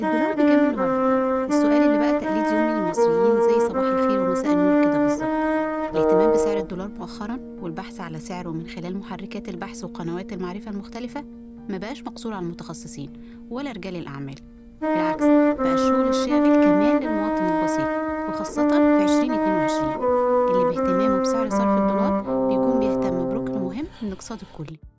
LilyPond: \new Staff \with { instrumentName = "bassoon" } { \time 4/4 \tempo 4 = 81 dis'8 d'8 c'4 d'4 dis'4 | ais4 c'4 d'4 dis'4 | dis4 ais2.~ | ais1~ |
ais1 | dis'8 d'8 c'4 d'4 dis'4~ | dis'4 d'4 dis'4 b4 | c'4 g4 c2 | }